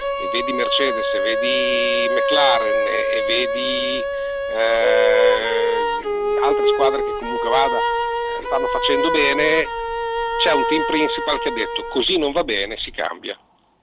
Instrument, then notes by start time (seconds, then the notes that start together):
violin
0.00 C#5
4.81 B4
5.42 A#4
6.03 G#4
7.22 A#4
8.44 B4
9.63 A#4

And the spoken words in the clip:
e vedi Mercedes, e vedi McLaren, e, e vedi eh, altre squadre che comunque vada, eh, stanno facendo bene, c'è un team principal che ha detto così non va bene, si cambia.